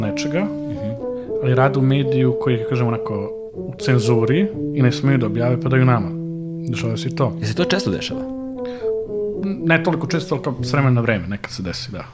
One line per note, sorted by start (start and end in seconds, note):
0.00 0.74 D4
0.74 0.99 C#4
1.00 1.25 B3
1.27 1.51 A3
1.51 2.01 G3
2.01 3.53 A3
3.55 3.78 F#3
3.78 4.02 G#3
4.02 4.52 A3
4.53 5.02 D3
5.02 7.54 E3
7.57 8.07 B3
8.10 8.55 C4
8.55 8.80 B3
8.80 9.05 A3
9.07 9.32 G#3
9.35 9.58 F#3
9.58 10.06 E3
10.06 10.57 F#3
10.57 11.08 B2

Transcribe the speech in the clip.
nečega, mm -hmm. ali rade u mediju koji, kažemo, onako, u cenzuri i ne smeju da objave, pa daju nama. Dešava se i to. Je se to često dešava? Ne toliko često, ali kao s vremena na vreme, nekad se desi, da.